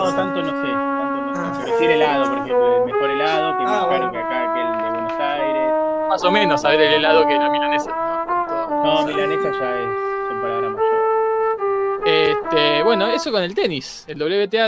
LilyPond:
\new Staff \with { instrumentName = "trombone" } { \time 4/4 \tempo 4 = 145 cis'1 | ais4 cis'4 b4 gis'4 | fis'2 e'2~ | e'4 dis'2 d'4 |
dis'4 d'2 e'4 | f'8 e'8 d'4 g'2~ | g'2 a'2 | g'4 gis'4 e'2 | }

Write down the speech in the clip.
cosas. tanto no sé, tanto no Ah. sé. Pero sí el helado, por ejemplo, el mejor helado, que es Ah, más caro que acá, que el de Buenos Aires. Más o menos saber el helado que la milanesa, ¿no? Como todo. mundo No, sabe. milanesa ya es, son palabras mayores. Este, bueno, eso con el tenis, el WTA